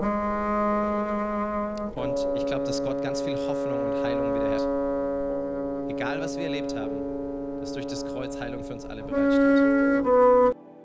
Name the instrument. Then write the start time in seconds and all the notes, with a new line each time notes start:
bassoon
0.00 G#3
1.96 C#3
9.09 C#4
10.03 B3